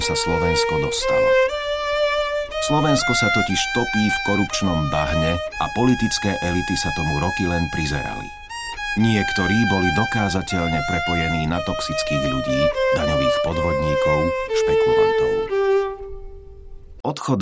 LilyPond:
\new Staff \with { instrumentName = "violin" } { \time 4/4 \tempo 4 = 120 ais'2 c''4 d''4~ | d''4 dis''4 f''4 g''4~ | g''4 dis''2 gis''4~ | gis''1~ |
gis''4 ais''8 gis''8 g''2~ | g''4 f''2 dis''4~ | dis''4 d''8 c''8 d''4 c''4~ | c''4 a'2 g'4 | }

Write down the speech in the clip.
sa Slovensko dostalo. Slovensko sa totiž topí v korupčnom bahne a politické elity sa tomu roky len prizerali. Niektorí boli dokázateľne prepojení na toxických ľudí, daňových podvodníkov, špekulantov. Odchod